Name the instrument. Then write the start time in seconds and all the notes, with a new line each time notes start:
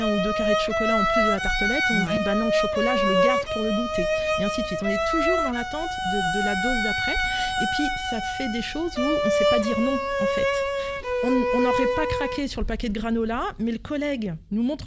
violin
0.00 D#5
0.70 E5
1.37 F#5
2.07 D#5
2.74 C#5
3.46 D#5
4.83 E5
5.52 F#5
8.95 D5
9.64 C#5
11.03 B4